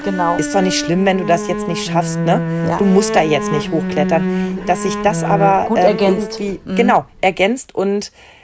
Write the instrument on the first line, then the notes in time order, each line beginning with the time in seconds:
cello
0.00 D4
0.94 G#3
1.85 E3
2.77 A3
3.22 G#3
3.64 F#3
4.63 G#3
5.07 E3
5.54 A3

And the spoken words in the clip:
Genau. Ist doch nicht schlimm, wenn du das jetzt nicht schaffst, ne? Ja. Du musst da jetzt nicht hochklettern. Dass sich das aber Gut ähm, ergänzt. Mhm. irgendwie, genau, ergänzt und